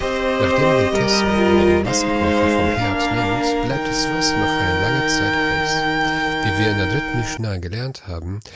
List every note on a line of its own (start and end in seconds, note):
0.00 0.92 C4
0.00 1.37 G4
0.00 0.92 C5
0.00 1.82 D#5
0.92 1.84 G3
0.92 1.84 A#4
1.37 1.83 F4
1.84 2.78 G#3
1.84 2.76 D#4
1.84 2.77 C5
1.84 3.69 F5
2.78 3.70 A#3
2.78 3.70 D4
2.78 7.37 A#4
3.69 7.37 D#3
3.69 7.37 D#4
3.69 7.37 G5